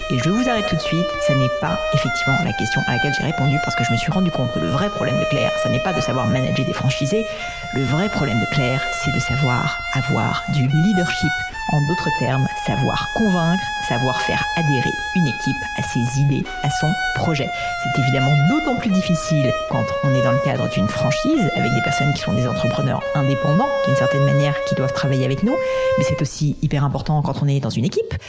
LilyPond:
\new Staff \with { instrumentName = "violin" } { \time 4/4 \tempo 4 = 73 dis''4 d''4 dis''8 f''8 g''4 | f''4 dis''2.~ | dis''4 f''2.~ | f''4 fis''4 a''4 gis''4~ |
gis''1 | fis''4 f''2 dis''4 | cis''4 dis''4 f''4 dis''4 | cis''2. c''4 | }